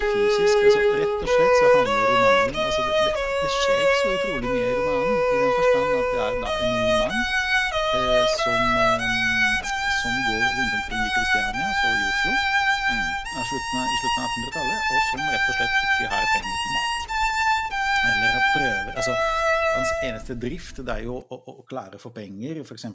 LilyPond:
\new Staff \with { instrumentName = "violin" } { \time 4/4 \tempo 4 = 95 gis'2 b'4 cis''4 | dis''4 cis''2 b'4~ | b'2~ b'16 dis''4 fis''8.~ | fis''16 dis''4 e''4 fis''4 g''8.~ |
g''4~ g''16 fis''4 g''4.~ g''16~ | g''4 ais''2 a''4 | g''4. a''8 ais''4 a''4 | g''2 e''2 | }